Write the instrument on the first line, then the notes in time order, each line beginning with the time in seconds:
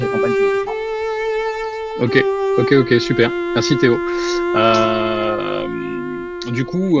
violin
0.00 G4
0.66 A4
2.06 G4
2.75 F4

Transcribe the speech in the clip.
les campagnes qui Ok, ok, ok, super. Merci Théo. Euh, du coup,